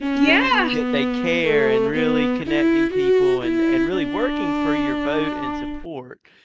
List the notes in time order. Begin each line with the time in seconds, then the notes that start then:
0.00 C#4
0.51 B3
1.44 A3
1.93 B3
2.46 E4
2.90 F#4
3.43 E4
3.91 D4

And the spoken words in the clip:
yeah that they, that they care and really connecting people and and really working for your vote and support.